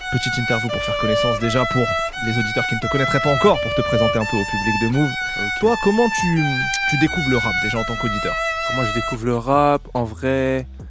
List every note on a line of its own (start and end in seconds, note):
0.00 0.68 F#5
0.68 1.39 D5
1.40 2.11 E5
2.12 2.81 F#5
2.81 3.52 E5
3.54 4.19 D5
4.19 4.90 A5
4.93 5.64 F#5
5.66 6.36 A5
6.36 7.06 G5
7.06 7.75 F#5
7.75 9.16 E5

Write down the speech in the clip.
Petite interview pour faire connaissance déjà pour les auditeurs qui ne te connaîtraient pas encore, pour te présenter un peu au public de Move. Toi, comment tu, tu découvres le rap déjà en tant qu'auditeur? Comment je découvre le rap En vrai,